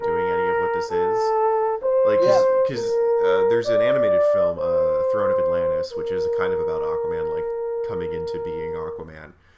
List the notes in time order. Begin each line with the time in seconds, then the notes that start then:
0.00 A#4
0.89 A4
1.82 C5
2.74 A#4
3.64 D5
4.56 C5
5.90 A#4